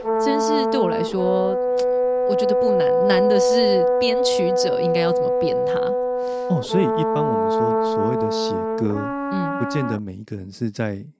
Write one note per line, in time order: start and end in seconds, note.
0.00 1.11 A3
1.12 6.67 B3
6.67 8.89 A3
8.90 9.99 C#4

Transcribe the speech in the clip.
真是对我来说，我觉得不难，难的是编曲者应该要怎么编它。哦，所以一般我们说所谓的写歌，嗯，不见得每一个人是在。